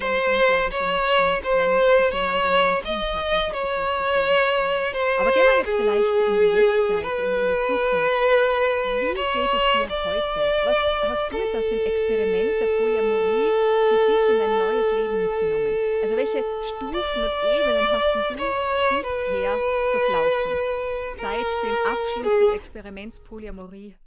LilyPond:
\new Staff \with { instrumentName = "violin" } { \time 4/4 \tempo 4 = 85 c''4 cis''4 c''4 cis''4 | dis''4 cis''2 c''4 | gis'2 b'2~ | b'4 cis''4 d''2 |
a'1~ | a'1 | d''2 cis''4 b'4~ | b'2 ais'4. gis'8 | }